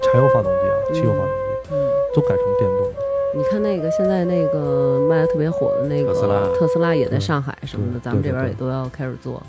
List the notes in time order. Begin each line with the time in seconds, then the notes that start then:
0.00 C5
0.42 C#5
0.81 C5
1.68 C#5
2.09 B4
2.94 C#5
3.35 C5
3.55 C#5
3.77 D#5
4.21 C#5
4.59 B4
5.48 C#5
5.87 B4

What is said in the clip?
柴油发动机啊，汽油发动机嗯。都改成电动的。你看那个现在那个卖的特别火的那个特斯拉。特斯拉也在上海什么的，咱们这边也都要开始做。